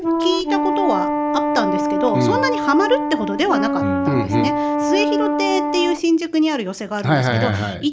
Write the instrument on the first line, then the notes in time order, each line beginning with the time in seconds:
saxophone
0.00 E4
0.41 D4
3.43 C#4
4.27 D4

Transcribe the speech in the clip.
聞いたことはあったんですけど、うん。そんなにハマるってほどではなかったんですね。うんうんうん。末広亭っていう新宿にある寄席があるんですけど、はいはいはいはい。